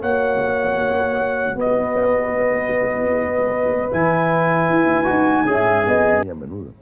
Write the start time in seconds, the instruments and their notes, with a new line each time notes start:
0.00 tuba A#3, trombone F#4, horn C#5, trumpet F#5
1.55 tuba B3, horn B4, trumpet D#5
3.91 tuba E3, trombone E4, trumpet G#5
4.69 tuba E4
5.04 tuba D#4, trombone F#4
5.45 tuba C#4, trombone G#4, horn E5
5.86 tuba B3, horn D#5